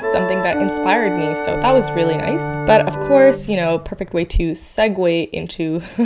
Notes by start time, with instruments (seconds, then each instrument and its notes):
0.00 tuba A3, trombone E4, horn C#5, trumpet A5
0.50 tuba D4, trombone D4, horn A4, trumpet F#5
1.47 tuba D3
2.91 tuba G3, horn G4, trumpet B4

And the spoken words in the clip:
something that inspired me. So that was really nice. But of course, you know, perfect way to segue into